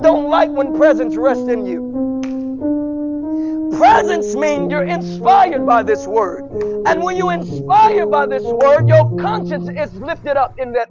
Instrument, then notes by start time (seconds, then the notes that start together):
tuba
0.00 D4
0.64 D#4
1.28 B3
1.93 C4
2.61 D4
3.22 D#4
3.90 G#3
4.56 F3
5.21 A#3
5.55 C4
5.84 C#4
6.52 G#3
6.86 F#3
7.15 F3
7.48 C#3
7.81 G#3
8.44 A#3
8.77 A#2
9.10 F3